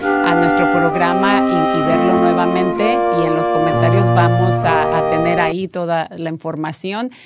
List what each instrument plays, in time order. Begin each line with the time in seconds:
0.00 double bass B3, clarinet D4 F5, saxophone G4
0.91 double bass C4, clarinet C4 D#5
1.84 double bass A3, saxophone F4
2.75 clarinet A#3 D5, double bass A#3
3.72 double bass A#2
4.60 double bass D#3, saxophone G4, clarinet D#5